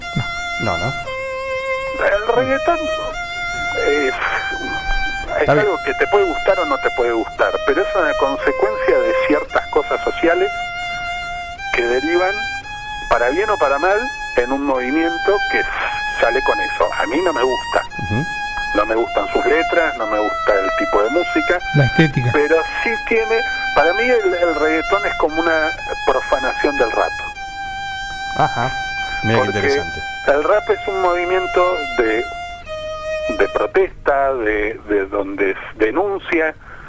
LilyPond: \new Staff \with { instrumentName = "violin" } { \time 4/4 \tempo 4 = 57 f''4 c''4 dis''4 f''4 | g''4 f''2 dis''4 | c''4 f''2 g''4 | gis''2 g''4 gis''4 |
ais''4 gis''4 f''4 e''4 | f''8 g''8 gis''4 g''4 f''4 | g''8 gis''4. g''2~ | g''4 f''2 dis''4 | }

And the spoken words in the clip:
No. No, no. el reggaetón es, es bien. algo que te puede gustar o no te puede gustar, pero es una consecuencia de ciertas cosas sociales que derivan, para bien o para mal, en un movimiento que sale con eso. A mí no me gusta. No me gustan sus letras, no me gusta el tipo de música, La estética. pero sí tiene, para mí el, el reggaetón es como una profanación del rap. Ajá. Mira qué interesante. El rap es un movimiento de, de protesta, de, de donde denuncia,